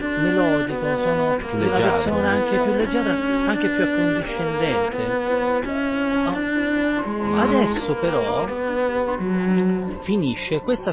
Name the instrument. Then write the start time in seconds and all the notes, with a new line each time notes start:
cello
0.00 D4
0.69 B3
1.41 A#3
2.08 B3
2.85 C#4
3.53 D4
4.24 A#3
4.92 B3
5.64 C#4
6.33 D4
7.05 G#3
7.78 A#3
8.48 B3
9.18 F#3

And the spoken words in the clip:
melodico, sono Più una leggiadro. persona anche più leggera, anche più accondiscendente. Oh. Ma- Adesso però finisce, questa